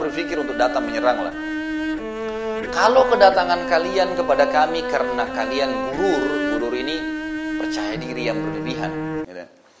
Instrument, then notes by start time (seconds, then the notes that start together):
cello
0.00 D4
1.32 D#4
1.98 A3
2.65 B3
3.34 C4
4.65 B3
5.27 C4
5.96 D4
6.61 D#4
7.95 D#3